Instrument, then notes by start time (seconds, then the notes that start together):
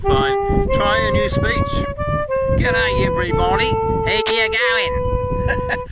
saxophone
0.02 G4
0.67 C5
1.30 C#5
1.95 D5
2.27 C5
2.62 B4
3.26 A4
4.58 B4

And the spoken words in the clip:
fine. Try a new speech. G'day everybody, how you going?